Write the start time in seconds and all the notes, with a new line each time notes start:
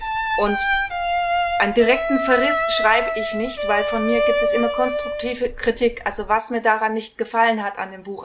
0.00 A5
0.46 G5
0.90 F5
1.78 E5
3.57 D5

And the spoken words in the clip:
und einen direkten Verriss schreibe ich nicht, weil von mir gibt es immer konstruktive Kritik, also was mir daran nicht gefallen hat an dem Buch.